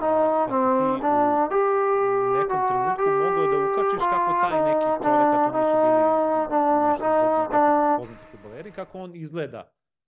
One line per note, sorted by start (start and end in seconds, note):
0.00 0.49 D#4
0.49 0.99 C4
1.02 1.50 D4
1.50 2.49 G4
2.49 2.97 F#4
2.97 3.97 G4
4.00 4.50 F4
4.50 5.00 D#4
5.02 5.52 D4
5.52 6.49 D#4
6.49 6.99 D4
7.00 7.50 D#4
7.51 8.01 D4